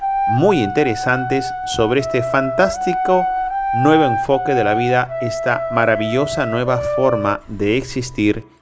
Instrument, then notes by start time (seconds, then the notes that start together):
flute
0.00 G5
0.39 F#5
1.96 E5
2.74 F#5
3.48 G5
4.28 F#5
5.07 E5
6.62 D5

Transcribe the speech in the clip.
muy interesantes sobre este fantástico nuevo enfoque de la vida, esta maravillosa nueva forma de existir